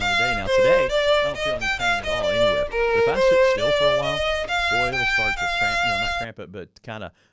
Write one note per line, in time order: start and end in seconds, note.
0.00 0.44 F5
0.46 0.89 C5
0.89 1.34 D5
1.34 1.57 D#5
1.60 1.79 G5
1.79 2.01 F5
2.03 2.22 D#5
2.22 2.67 D5
2.71 3.14 A#4
3.14 3.57 C5
3.57 4.02 D5
4.02 4.47 D#5
4.48 4.92 F5
4.92 5.36 G5
5.36 6.25 F5